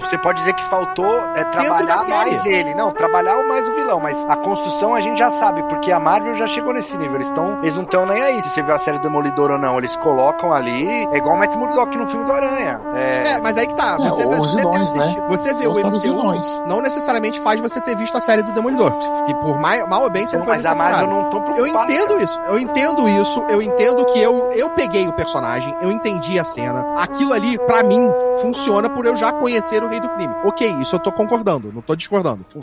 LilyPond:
\new Staff \with { instrumentName = "trombone" } { \time 4/4 \tempo 4 = 61 fis'4 e'4 fis'8 d'8 a'4 | d'2. cis'4 | fis'2 e'4 d'4 | cis'4 d'2.~ |
d'2 e'4 d'4 | e'4 d'4 e'4 d'4 | b4 e'2 d'8 cis'8 | b4 cis'8 d'8 e'2 | }